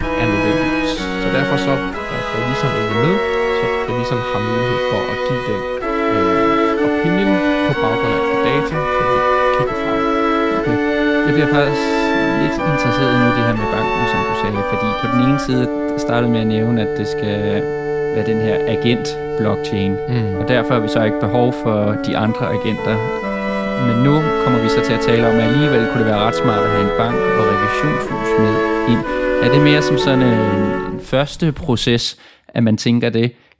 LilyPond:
<<
  \new Staff \with { instrumentName = "oboe" } { \time 4/4 \tempo 4 = 62 gis''4 fis''4 e''2 | dis''2 e''4 fis''4~ | fis''4 d''4 e''4 fis''4 | a''4 g''4 a''4 g''4 |
fis''1~ | fis''1 | e''2 fis''4 e''4 | d''4 cis''4 b'4 a'4 | }
  \new Staff \with { instrumentName = "viola" } { \time 4/4 b'4 ais'4 b'4 cis''4 | b'2 a'4. b'8 | cis''4 b'4 a'2~ | a'4 d''4 cis''4 d''4 |
a'1~ | a'2. b'4~ | b'4 a'2 gis'4 | a'8 b'8 a'4 fis'2 | }
  \new Staff \with { instrumentName = "cello" } { \time 4/4 dis'4 cis'4 gis'4 fis'4~ | fis'2 e'4 d'4 | cis'4 fis'4 e'4 d'4 | e'4 d'4 fis'4 d'4~ |
d'1~ | d'1~ | d'4 cis'4 d'8 cis'8 b4 | fis'4 e'4 d'4 cis'4 | }
  \new Staff \with { instrumentName = "bassoon" } { \time 4/4 e4 fis4 gis4 ais4 | b2 cis'4 d'4 | ais4 b4 cis'4 d'4 | cis'4 b4 a4 b8 cis'8 |
d'4 d2.~ | d4 d'4. cis'8 b8 a8 | g4 a4 d4 e4 | fis8 gis8 a4 b4 fis4 | }
>>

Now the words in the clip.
er nødvendig. Så derfor så er revisoren egentlig med, så revisoren har mulighed for at give den øh, opinion på baggrund af det data, så vi kigger fremad. Okay. Jeg bliver faktisk lidt interesseret i nu det her med banken, som du sagde, fordi på den ene side startede med at nævne, at det skal være den her agent-blockchain, mm. og derfor har vi så ikke behov for de andre agenter. Men nu kommer vi så til at tale om, at alligevel kunne det være ret smart at have en bank og revisionshus med ind. Er det mere som sådan øh, en første proces, at man tænker det,